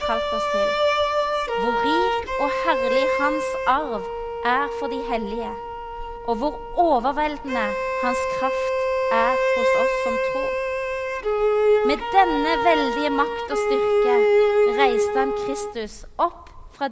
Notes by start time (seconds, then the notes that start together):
0.00 D5
1.48 A#4
2.26 C5
3.76 A#4
7.47 C5
11.23 G#4
11.99 A#4
13.48 G#4